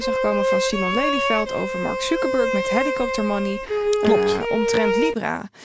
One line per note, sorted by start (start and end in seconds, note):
0.00 0.72 C5
0.72 1.44 C#5
1.44 3.67 C5
3.68 4.40 G#4
4.40 5.14 A#4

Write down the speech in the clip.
zag komen van Simon Lelyveld over Mark Zuckerberg met helicopter money Klopt. eh, omtrent Libra.